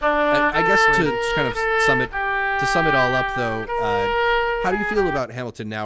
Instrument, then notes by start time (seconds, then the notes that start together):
oboe
0.01 D4
0.52 A4
1.04 A#4
1.54 A4
2.12 G4
3.67 A#4
4.70 G#4
4.96 G4